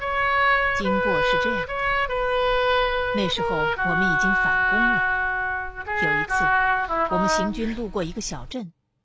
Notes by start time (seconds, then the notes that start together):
0.00 C#5
0.83 B4
1.67 C#5
2.08 B4
3.36 A#4
3.76 F#4
5.86 G#4
6.28 F#4
6.88 E4
7.08 D#4